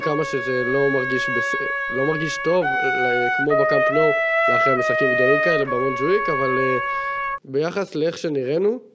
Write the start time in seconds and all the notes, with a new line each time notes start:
0.00 C#5
2.61 F#5
3.49 D#5
3.91 E5
4.77 D#5
5.66 C#5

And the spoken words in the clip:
כמה שזה לא מרגיש, בס... לא מרגיש טוב כמו בקאמפ נו לאחרי המשחקים גדולים כאלה במונג'וויק, אבל uh, ביחס לאיך שנראינו,